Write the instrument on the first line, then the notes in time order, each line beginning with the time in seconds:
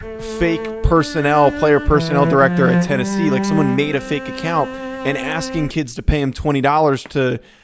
cello
0.01 A3
0.96 D4
1.90 E3
2.40 F3
2.87 G3
3.78 C4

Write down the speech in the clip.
fake personnel player personnel director at Tennessee. Like someone made a fake account and asking kids to pay him twenty dollars to